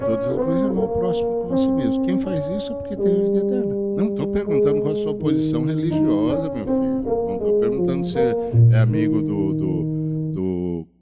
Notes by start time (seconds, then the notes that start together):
0.00 C#4
0.36 C4
0.77 A#3
1.49 C4
2.23 C#4
2.97 G3
4.45 G#3
5.19 D#3
5.91 D#4
6.28 C#4
6.66 C4
7.06 A#3
7.39 G#3
7.76 F3
8.14 A#3
8.52 A#2
8.89 D#3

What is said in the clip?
todas as coisas e amar o próximo como a si mesmo. Quem faz isso é porque tem a vida eterna. Não estou perguntando qual a sua posição religiosa, meu filho. Não estou perguntando se é amigo do, do, do,